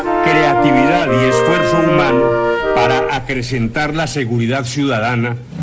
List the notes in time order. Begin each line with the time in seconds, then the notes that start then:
0.00 D#4 F4 A4 F5
0.54 D4 A#4
1.04 C4 G4 C5 D#5
1.30 A#3
1.57 G#3 F4
1.83 F3
2.05 A#3 A#4 D5
2.59 D#3 G4 D#5